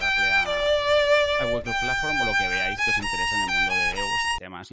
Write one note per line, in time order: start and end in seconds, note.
0.00 0.45 G5
0.45 1.61 D5
1.65 2.78 G5
2.78 3.01 G#5
3.02 3.48 A#5
3.48 3.70 G5
3.70 3.93 G#5
3.96 4.38 A#5